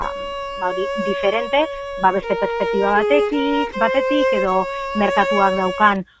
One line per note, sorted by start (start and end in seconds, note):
0.01 2.22 C#5
2.22 2.95 A#4
2.95 3.32 G#4
3.32 3.69 A#4
3.72 4.46 C5
4.47 5.95 C#5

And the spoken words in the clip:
ba hori diferente, ba beste perspektiba batetik, batetik edo merkatuak daukan